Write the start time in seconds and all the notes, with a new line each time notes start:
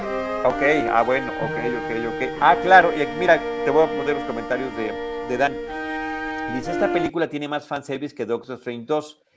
0.00 C4 G4 C5 D#5
0.24 G#4
0.46 D4 G4 A#4 F5
0.73 F4
0.95 D#4 G5
1.41 D#3
2.36 A#3 D4 F5
5.66 D#4 G5
6.63 D4 F4 F5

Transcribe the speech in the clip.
Ok, ah, bueno, ok, ok, ok. Ah, claro, y aquí, mira, te voy a poner los comentarios de, de Dan. Dice, esta película tiene más fanservice que Doctor Strange 2,